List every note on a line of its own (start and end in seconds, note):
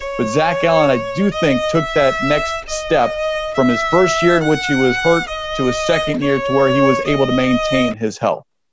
0.00 1.31 C#5
1.31 1.74 D#5
1.74 2.62 E5
2.67 3.54 D#5
3.54 4.40 E5
4.40 5.27 F#5
5.27 6.15 D#5
6.21 7.05 C#5
7.05 7.93 D#5